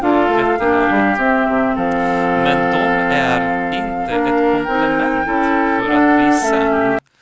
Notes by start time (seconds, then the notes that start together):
0.00 D4 F4 A4 F5
0.28 A3
0.59 A#3 D4 G4
0.89 G3
1.17 C4 E5
1.47 C3
1.75 F3 A4 F5
4.09 A#3 D4 A#4
4.64 C4 D#4 G5
5.24 C#4 E4 A4
5.84 D4 F#5
6.41 A3 C#4 E5
6.71 G4